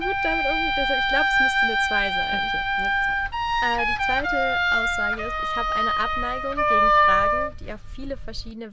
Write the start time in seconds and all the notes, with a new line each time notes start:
0.00 G5
3.32 A#5
3.78 G#5
3.98 G5
4.23 F5
5.17 D#5
6.56 D5